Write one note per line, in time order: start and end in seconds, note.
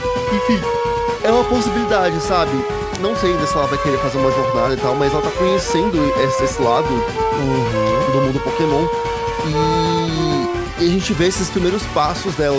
0.00 0.59 B4
0.59 1.18 A#4
1.18 2.96 G#4
2.99 4.13 C#5
4.13 4.72 C5
4.75 5.34 G#4
5.34 5.63 C5
5.64 5.93 A#4
5.95 6.52 C5
6.52 7.12 A#4
7.12 7.42 A4
7.44 7.71 A#4
7.71 8.31 C5
8.33 9.49 A#4
9.49 10.09 A4
10.11 10.70 F4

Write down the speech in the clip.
enfim, é uma possibilidade, sabe? Não sei ainda se ela vai querer fazer uma jornada e tal, mas ela tá conhecendo esse, esse lado Uhum. do mundo Pokémon. E, e a gente vê esses primeiros passos dela.